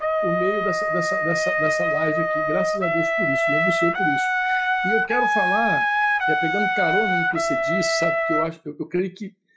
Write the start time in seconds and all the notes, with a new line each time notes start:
0.00 D#5
2.80 E5
3.94 F#5
5.08 G#5
6.20 F#5
7.34 E5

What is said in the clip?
por meio dessa, dessa, dessa, dessa live aqui. Graças a Deus por isso, louvo o Senhor por isso. E eu quero falar, é, pegando carona no que você disse, sabe, porque eu acho, eu, eu creio que